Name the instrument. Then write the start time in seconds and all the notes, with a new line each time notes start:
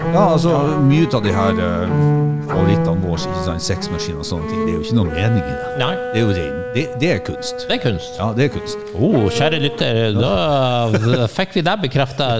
double bass
0.00 E3
0.63 F#3
0.93 G#3
1.26 A3
1.88 D3
2.53 E3
3.18 F#3
3.79 G#3
4.40 A3
5.08 B3
8.51 G#3
9.16 A#3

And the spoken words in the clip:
ja altså, Mye av de her eh, favorittene våre, ikke sånn sexmaskiner og sånne ting, det er jo ikke noe mening i det. Nei. Det er jo ren, det, det er kunst. Det er kunst. Ja, det er kunst. Oh, kjære lytter, da fikk vi deg bekrefta.